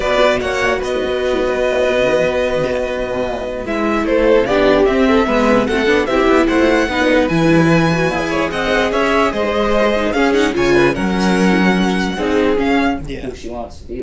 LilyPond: <<
  \new Staff \with { instrumentName = "violin" } { \time 4/4 \tempo 4 = 148 d''4 fis''4 dis''2~ | dis''1~ | dis''4 e''4 c''4 d''4 | e''2 fis''4 e''4 |
fis''2 gis''2~ | gis''4 fis''4 e''4 dis''4~ | dis''4 f''8 fis''8 gis''4 fis''4~ | fis''2. f''4 | }
  \new Staff \with { instrumentName = "violin" } { \time 4/4 b'4 cis''4 b'2~ | b'1~ | b'2 a'4 g'4~ | g'8 a'8 b'4 a'4 g'4 |
c''4 b'2.~ | b'8 cis''8 dis''4 cis''4 c''4~ | c''4 gis'4 cis''8 b'8 ais'4~ | ais'2 gis'2 | }
  \new Staff \with { instrumentName = "viola" } { \time 4/4 fis'1~ | fis'1~ | fis'4 e'2 d'4 | c'4 b4 c'8 d'8 e'4~ |
e'4 dis'4 e'4. fis'8 | gis'1~ | gis'8 dis'8 cis'8 dis'8 f'4 cis'4~ | cis'2 dis'4 cis'4 | }
  \new Staff \with { instrumentName = "cello" } { \time 4/4 b4 ais4 b2~ | b1~ | b4 gis4 a4 b4 | c'4 gis4 a8 b8 c'8 b8 |
a4 b4 e2 | e'4 c'4 cis'4 gis4~ | gis4 cis'4 cis4 fis4~ | fis2 c'4 cis'4 | }
>>